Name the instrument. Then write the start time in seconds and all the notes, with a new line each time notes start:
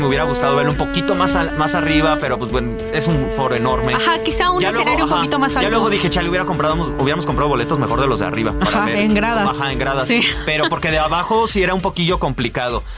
cello
0.00 B3
0.75 C#4
1.47 D4
2.23 A3
4.46 D3